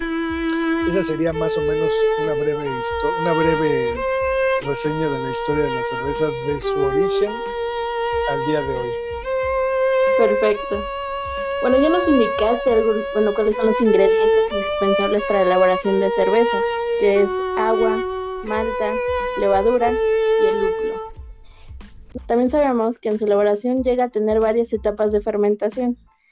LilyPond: \new Staff \with { instrumentName = "violin" } { \time 4/4 \tempo 4 = 91 e'2 a'2 | ais'2 c''4 ais'4~ | ais'2 g'4 ais'4~ | ais'2 c''2 |
cis''1~ | cis''8 b'8 a'4 d''4 cis''4 | ais'2 fis'2 | b'2 a'2 | }